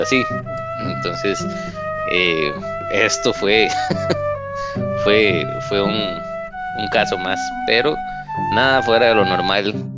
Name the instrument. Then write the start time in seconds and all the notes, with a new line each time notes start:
flute
0.00 D#5
0.44 E5
1.73 D#5
2.15 C#5
2.60 E5
3.48 F#5
3.92 E5
4.12 D5
4.34 C#5
4.78 D5
5.22 E5
6.50 F#5
8.27 A5
8.67 G5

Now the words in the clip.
así. Entonces, esto fue, fue, fue un, un, caso más, pero nada fuera de lo normal,